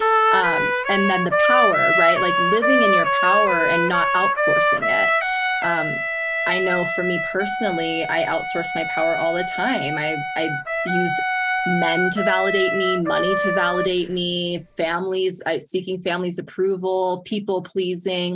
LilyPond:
\new Staff \with { instrumentName = "trumpet" } { \time 4/4 \tempo 4 = 138 a'4 b'4 cis''4 d''4 | e''4 cis''4 d''4 cis''4 | b'4 cis''4 d''4 e''4 | fis''4 e''2.~ |
e''4 fis''2.~ | fis''1~ | fis''8 e''8 fis''2. | e''2 d''2 | }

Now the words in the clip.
Um, and then the power, right? Like living in your power and not outsourcing it. Um, I know for me personally, I outsource my power all the time. I I used men to validate me, money to validate me, families, I, seeking families' approval, people pleasing,